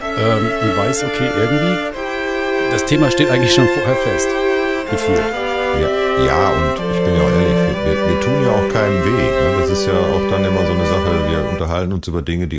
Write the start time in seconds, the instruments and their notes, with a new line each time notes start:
0.00 cello C#4, viola A4, violin E5
0.93 cello D4, violin D5 F5
1.91 cello E4, viola G4, violin C5 G5
2.90 cello F4, viola F4, violin A5
3.85 cello E4, viola G4, violin G5
4.86 cello A3, viola A4, violin F5
5.31 cello B3, viola G4, violin D5
5.81 cello C4, violin E5
6.32 violin C5
6.76 cello F3, viola A4, violin D5
7.71 cello G3, viola G4, violin B4
8.70 cello C4, violin C5 E5
9.67 cello G3, violin B4 D5